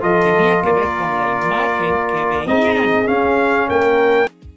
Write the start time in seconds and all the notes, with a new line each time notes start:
0.00 F3 F4 A4 D#5
0.62 A#3 A#4 D5
2.45 C4 D#4 G#4 D#5
3.06 C#4 F5
3.68 A#3 A#4 G5